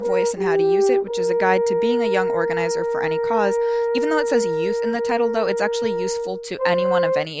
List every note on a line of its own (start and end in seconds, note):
0.00 0.34 A#4
0.36 1.05 G4
1.06 6.57 A#4
6.57 7.25 C5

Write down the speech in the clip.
Voice and How to Use It, which is a guide to being a young organizer for any cause. Even though it says youth in the title, though, it's actually useful to anyone of any